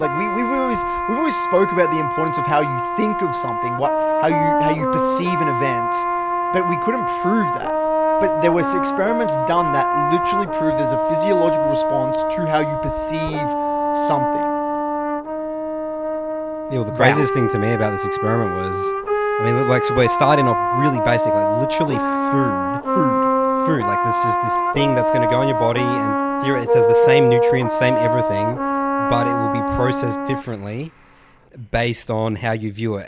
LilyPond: \new Staff \with { instrumentName = "trombone" } { \time 4/4 \tempo 4 = 63 f'1 | dis'8 d'8 c'8 f'2~ f'8 | dis'4 cis'8 dis'8 f'4 dis'4~ | dis'2 d'2 |
dis'2 g'2 | gis'4 f'4 dis'4 cis'4 | c'4 f'4 dis'4 cis'4 | ais4 dis'4 cis'2 | }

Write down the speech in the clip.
Like we we've always we've always spoke about the importance of how you think of something, what how you how you perceive an event, but we couldn't prove that. But there was experiments done that literally proved there's a physiological response to how you perceive something. Yeah, well, the Wow. craziest thing to me about this experiment was, I mean, like, so we're starting off really basic, like literally food, Food. food. Like, this just this thing that's going to go in your body, and it has the same nutrients, same everything, but it will be processed differently based on how you view it.